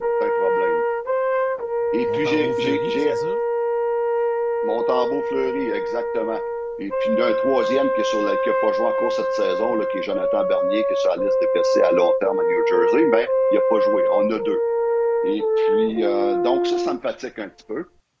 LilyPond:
\new Staff \with { instrumentName = "horn" } { \time 4/4 \tempo 4 = 113 ais'2 c''4 ais'4~ | ais'1~ | ais'1~ | ais'4 c''2.~ |
c''2. cis''4~ | cis''4 c''2 ais'4~ | ais'4 c''2 ais'4~ | ais'4 a'4 f'2 | }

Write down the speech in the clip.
un problème. Et puis, j'ai. Mon tambour fleuri, exactement. Et puis, il y a un troisième qui n'a pas joué encore cette saison, qui est Jonathan Bernier, qui est sur la liste des PC à long terme à New Jersey, mais il n'a pas joué. On a deux. Et puis, euh, donc ça, ça me fatigue un petit peu.